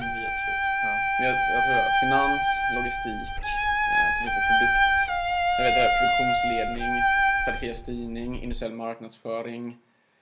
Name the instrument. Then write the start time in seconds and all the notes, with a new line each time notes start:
violin
0.00 G5
3.42 G#5
4.26 G5
5.07 F5
6.78 G5